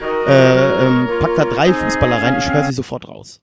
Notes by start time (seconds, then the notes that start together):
0.00 D#3 F#4 A#4 D#5
0.27 F3
0.52 F#3 C#5
0.82 G#3
1.06 A#3 F4
1.62 C4 D#4 G#4 D#5
2.16 C#4 F5
2.44 C4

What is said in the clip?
äh, ähm, packt da drei Fußballer rein, ich höre sie sofort raus.